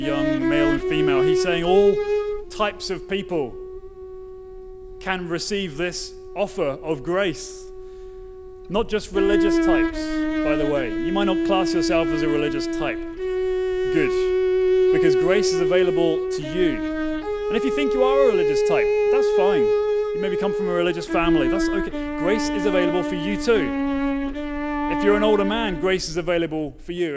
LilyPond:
\new Staff \with { instrumentName = "viola" } { \time 4/4 \tempo 4 = 74 dis'8 e'8 fis'4 gis'4 fis'4~ | fis'1~ | fis'2.~ fis'16 e'8.~ | e'16 dis'4 e'2~ e'8.~ |
e'16 fis'2.~ fis'8.~ | fis'16 dis'4 gis'2~ gis'8.~ | gis'2 e'4 d'4~ | d'4 cis'4 d'2 | }